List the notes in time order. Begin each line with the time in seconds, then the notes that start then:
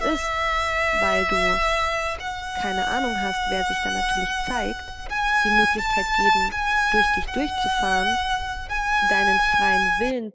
0.00 E5
2.19 F#5
5.09 G#5
5.78 A5
6.51 G#5
7.27 F#5
8.69 G#5